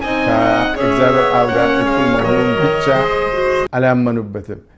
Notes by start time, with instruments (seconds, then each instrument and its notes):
0.00 double bass C4, clarinet D#4, violin D#5, oboe G#5
0.41 oboe F#5
0.74 double bass C#4, clarinet G#4, violin C#5, oboe E5
1.12 double bass B3
1.47 double bass A#3, clarinet C#4, oboe F#5
1.84 double bass G#3, oboe F5
2.23 double bass F#3, clarinet A#4, oboe D#5
2.59 double bass D#3
2.94 double bass G#3, clarinet G#4, violin C5
3.32 clarinet F#4